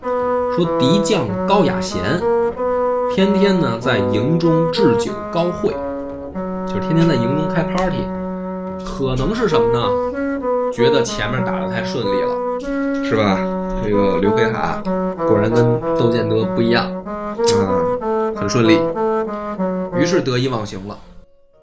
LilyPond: \new Staff \with { instrumentName = "bassoon" } { \time 4/4 \tempo 4 = 95 b4 e4 fis4 gis8 ais8 | b4 fis4 b,4 b8 ais8 | gis4 cis4 fis2~ | fis2~ fis8 gis8 ais8 b8 |
cis'8 b8 ais8 gis8 fis4 b4 | cis'4 fis4 b8 a8 gis8 fis8 | e8 dis8 e4 fis4 gis8 ais8 | b8 a8 gis8 e8 a8 gis8 fis8 f8 | }